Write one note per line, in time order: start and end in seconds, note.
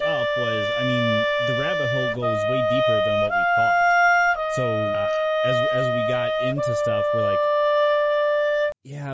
0.00 2.16 D5
2.21 3.29 D#5
3.29 4.35 F5
4.35 6.54 D#5
6.56 8.72 D5